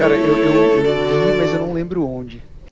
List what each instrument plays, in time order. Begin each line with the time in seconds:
0.00 cello A3, viola E4, violin A4 C#5
0.84 cello D3, viola F#4, violin D5